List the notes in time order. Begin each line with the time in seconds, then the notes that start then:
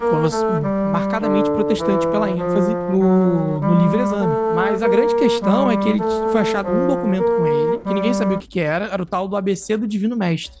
0.00 A#3
0.31 A3
0.62 G3
1.19 D3
1.77 E3
2.36 F3
2.99 F#3
3.60 G3
4.18 A3
4.81 A#3
5.41 G3
5.97 A3
6.62 F3
7.17 A#3
7.84 G3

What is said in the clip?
marcadamente protestante pela ênfase no, no livre exame. Mas a grande questão é que ele foi achado um documento com ele, que ninguém sabia o que, que era, era o tal do ABC do Divino Mestre.